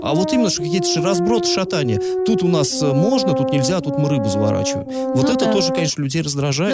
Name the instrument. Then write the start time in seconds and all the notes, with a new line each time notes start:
horn
0.00 D#4
0.56 F4
1.63 F#4
2.69 C4
3.76 C#4
4.84 C4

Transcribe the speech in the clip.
А вот именно, что какие-то разброты, шатания. Тут у нас э, можно, тут нельзя, тут мы рыбу заворачиваем. Вот Ну это да. тоже, конечно, людей раздражает.